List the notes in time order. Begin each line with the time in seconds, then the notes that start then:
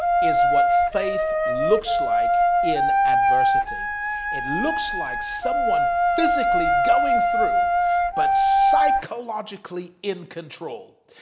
0.00 F5
0.91 D#5
1.85 F5
2.74 G5
3.64 G#5
5.41 F5
8.10 G5